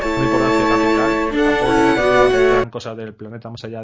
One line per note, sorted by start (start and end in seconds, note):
0.00 1.33 A3
0.00 1.30 E4
0.00 1.32 C#5
0.00 1.32 A5
1.30 1.63 D4
1.30 1.66 D4
1.30 1.96 A4
1.38 2.64 F#5
1.66 1.97 C#4
1.66 1.99 E4
1.96 2.30 B3
1.96 2.64 F#4
1.96 2.29 D5
2.31 2.64 A3
2.31 2.64 C#5